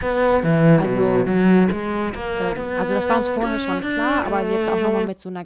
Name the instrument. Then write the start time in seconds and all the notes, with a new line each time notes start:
cello
0.01 B3
0.43 E3
0.83 B2
1.25 F#3
1.71 G#3
2.14 A#3
2.56 B3
3.43 C#4
3.82 D4
4.26 A3